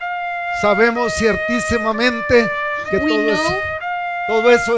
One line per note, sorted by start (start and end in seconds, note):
0.00 0.95 F5
0.95 1.90 D#5
1.93 2.84 D5
2.84 3.80 D#5
3.80 4.73 F5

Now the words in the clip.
Sabemos ciertísimamente que We todo, es- know todo eso